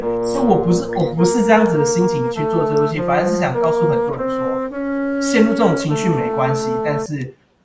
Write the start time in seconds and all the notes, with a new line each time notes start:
0.00 A#2
1.17 A#3
2.35 A3
2.96 F3
3.52 A#3
4.17 C4
4.70 C#4
5.88 A3